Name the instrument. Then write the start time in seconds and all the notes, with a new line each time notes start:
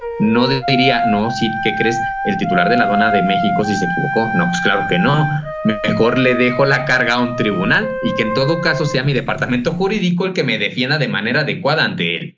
flute
0.00 A#4
0.60 F5
1.22 G5
2.42 F5
3.61 G5
5.42 D#5
7.80 C5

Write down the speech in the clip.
no diría, no, sí, ¿qué crees? El titular de la aduana de México si se equivocó. No, pues claro que no. Mejor le dejo la carga a un tribunal y que en todo caso sea mi departamento jurídico el que me defienda de manera adecuada ante él.